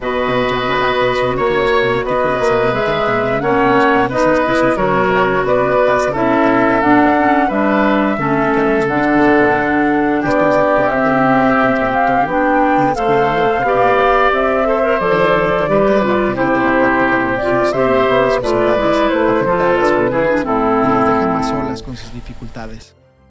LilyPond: <<
  \new Staff \with { instrumentName = "flute" } { \time 4/4 \tempo 4 = 88 dis''2 cis''4 dis''4 | e''4 fis''4 dis''4 cis''4 | d''4 e''4 fis''4 e''4~ | e''4 fis''2 d''4 |
e''4. f''8 g''4 f''4~ | f''4 e''4 d''2 | c''4. d''8 e''4 d''4 | c''4 b'4 a'2 | }
  \new Staff \with { instrumentName = "oboe" } { \time 4/4 b'2 cis''4 b'4~ | b'4 cis''4 b'4 ais'4 | b'4 a'2 b'4 | a'2. g'4~ |
g'2. c''4 | d''4. c''4. b'4 | g'2 c''4 b'4~ | b'8 a'4 gis'8 e'2 | }
  \new Staff \with { instrumentName = "clarinet" } { \time 4/4 fis'1 | gis'4 cis'4 dis'8 e'8 fis'4~ | fis'4 e'4 d'8 cis'8 d'4 | cis'4 d'2. |
c'2 d'4 a'4 | g'4. a'16 ais'16 a'4 g'8 f'8 | e'4. f'8 g'4 f'8 e'8~ | e'8 f'4 e'16 d'16 c'2 | }
  \new Staff \with { instrumentName = "bassoon" } { \time 4/4 b,4 b4 ais4 b8 ais8 | gis4 ais4 b4 fis4 | b4 cis'4 d'4 g4 | a4 d2 b4 |
c'2 b4 a4 | b4 c'4 f4 g4 | c2 c'8 b8 a8 gis8 | a8 f8 d8 e8 a,2 | }
>>